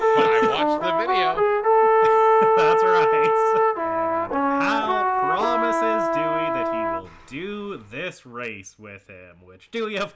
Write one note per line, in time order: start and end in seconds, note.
0.00 0.54 A4
0.57 0.80 D4
0.80 1.07 E4
1.07 1.34 F#4
1.36 1.63 G#4
1.63 3.76 A4
3.76 4.30 E4
4.31 4.86 C#4
4.86 5.40 F#4
5.41 7.03 E4